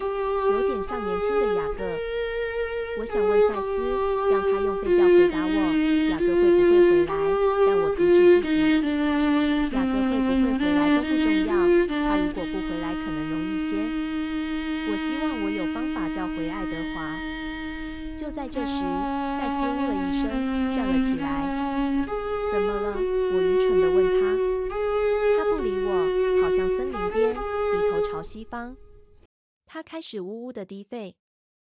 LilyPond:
\new Staff \with { instrumentName = "viola" } { \time 4/4 \tempo 4 = 68 g'4 gis'4 ais'4. gis'8 | g'4. f'8 dis'4 f'4 | g'4 f'8 dis'8 d'4 c'4 | d'8 dis'8 f'8 d'8 dis'2~ |
dis'1~ | dis'4 cis'2 c'4 | cis'4 gis'4 fis'2 | gis'4 fis'4. gis'16 a'16 gis'4 | }